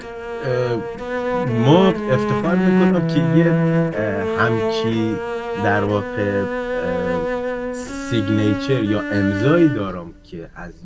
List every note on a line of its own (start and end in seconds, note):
0.00 0.98 A#3
0.98 1.48 B3
1.48 1.94 A3
1.94 2.44 G#3
2.45 2.94 F#3
2.94 3.92 E3
3.94 4.92 A3
4.92 5.90 A#3
5.90 7.86 B3
7.87 8.85 C#4
8.85 9.84 D4